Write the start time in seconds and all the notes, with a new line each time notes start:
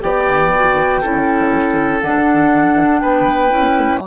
0.00 B3 G4 D5 G5
0.54 F#4
1.00 C#4 E4 A4
2.01 D4 F#5
2.99 B3 B4 G5
3.49 C#4 E4